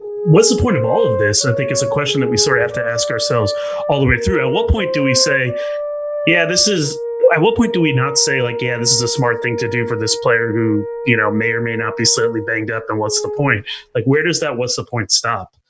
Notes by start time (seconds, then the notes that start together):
0.00 G#4
0.66 C5
1.37 C#5
2.02 G#4
2.71 D5
4.08 A#4
4.75 C5
5.45 D5
6.82 A#4
12.92 G#4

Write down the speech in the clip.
what's the point of all of this? I think it's a question that we sort of have to ask ourselves all the way through. At what point do we say, yeah, this is at what point do we not say like, yeah, this is a smart thing to do for this player who, you know, may or may not be slightly banged up and what's the point? Like where does that what's the point stop?